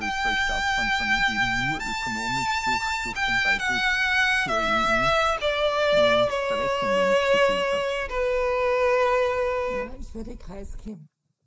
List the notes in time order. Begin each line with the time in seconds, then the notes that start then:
0.00 G5
1.79 A5
3.15 G5
3.59 F#5
4.47 E5
5.41 D5
6.29 C#5
8.09 B4